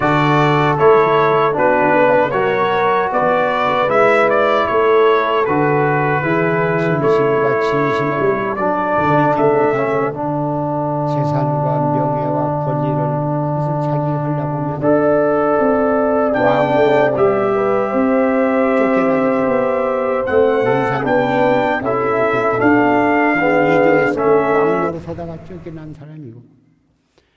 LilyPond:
<<
  \new Staff \with { instrumentName = "trumpet" } { \time 4/4 \tempo 4 = 77 d''4 cis''4 b'4 cis''4 | d''4 e''8 d''8 cis''4 b'4~ | b'4 cis''2 d''4 | e''4 fis''2.~ |
fis''1~ | fis''4 g''4 e''2~ | e''2 fis''4 g''4 | e''4 f''2 e''4 | }
  \new Staff \with { instrumentName = "horn" } { \time 4/4 a'2 fis'8 b'8 ais'4 | b'2 a'2 | gis'4 a'2.~ | a'1~ |
a'2. d''4~ | d''2~ d''8 b'8 c''4~ | c''2. b'4 | a'2 gis'4 a'4 | }
  \new Staff \with { instrumentName = "trombone" } { \time 4/4 fis'4 e'4 d'4 fis'4~ | fis'4 e'2 fis'4 | e'2. d'4~ | d'8 cis'8 d'2.~ |
d'2. a'4~ | a'4 d'4 g'2~ | g'2 c'8 a'8 d'4 | e'4 d'4 b4 cis'4 | }
  \new Staff \with { instrumentName = "tuba" } { \time 4/4 d4 a4 b4 fis4 | b4 gis4 a4 d4 | e4 a4. g8 fis8 d8 | a4 d2.~ |
d2. d'4 | c'4 b8 a8 g4 c'4~ | c'4 b4 a4 b4 | cis'4 d'2 a4 | }
>>